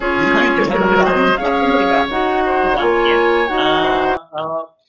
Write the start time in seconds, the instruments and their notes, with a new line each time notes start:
0.00 bassoon C#4, clarinet F4, oboe G#4, flute C#5
0.67 bassoon F#3, clarinet F#4, oboe A#4
1.04 oboe C5, flute D#5
1.36 bassoon C#4, clarinet G#4, oboe C#5, flute F5
2.10 bassoon D#4, clarinet F#4, flute F#5
2.45 oboe C5
2.76 bassoon A#3, clarinet F4, oboe C#5, flute G#5
3.47 bassoon D#4, clarinet F#4, flute F#5
3.82 oboe C5